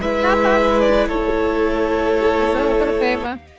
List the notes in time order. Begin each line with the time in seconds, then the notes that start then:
0.00 G#3 E4 B4 E5
0.80 D5
1.07 A3 A4 C#5